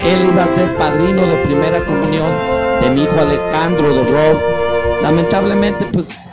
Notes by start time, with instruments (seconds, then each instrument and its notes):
0.00 bassoon C4, cello E4, saxophone G4, violin C5
0.73 bassoon F4, cello F4, saxophone A4
1.12 saxophone G4
1.48 bassoon F3, saxophone A4
1.85 bassoon G3, saxophone A#4
2.21 bassoon A3, cello C4, saxophone C5, violin F5
2.95 bassoon F3, cello F4, saxophone A4, violin D#5
3.68 bassoon A#3, saxophone A#4, violin D5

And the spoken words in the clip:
Él iba a ser padrino de primera comunión de mi hijo Alejandro de Rock. Lamentablemente, pues